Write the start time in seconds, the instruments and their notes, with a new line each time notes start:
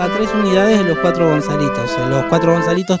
0.00 bassoon G3, clarinet G4, oboe B4, flute D5
0.24 bassoon A3, oboe C5
0.44 bassoon B3, oboe D5
0.69 bassoon G3
0.93 bassoon C4, flute E5
1.17 oboe C5
1.38 bassoon G3, oboe B4, flute D5
1.85 bassoon G#3, clarinet E4, flute E5
2.31 bassoon A3, oboe A4, flute C5